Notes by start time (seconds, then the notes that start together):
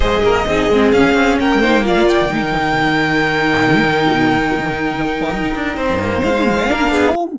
0.00 G#3 G#4 C5 D#5
0.22 A#3 A#4
0.46 C4 D#4 G#4
0.69 G#3 C4
0.91 C#4 F5
1.14 C4
1.39 A#3 A#4 G5
1.61 D#4 C5
1.83 F4 D5 F5
2.07 G5
2.28 D#3 D#4
2.34 A#4
5.30 D#4
5.54 D4
5.76 C4 C5
5.98 A#3
6.22 G#3 F5
6.67 A#3 D4 A#4
6.90 B3 G#4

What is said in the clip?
달라 뭐 어? 그런 일이 자주 있었어요? 아니요 뜸은 뜸은 몇 번. 예. 그래도 맨 처음